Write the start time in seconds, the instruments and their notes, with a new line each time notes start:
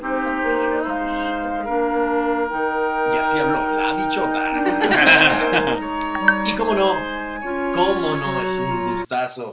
0.00 bassoon C4, clarinet D#4, oboe G4, flute C5
0.43 bassoon A#3
0.83 bassoon G#3, oboe C5, flute F5
1.64 bassoon A#3, clarinet D4, oboe A#4
2.48 bassoon D#3, clarinet D#4, flute G5
4.15 bassoon D#4
4.53 bassoon D4
4.93 bassoon C4, oboe C5, flute G#5
5.38 bassoon A#3
5.73 bassoon G#3, flute A#5
5.80 oboe C#5
6.19 bassoon G3
6.57 bassoon G#3, oboe C5, flute G#5
7.41 bassoon C#4, clarinet F4, oboe C#5
8.21 bassoon F#3, clarinet F#4, flute A#5
8.66 clarinet F4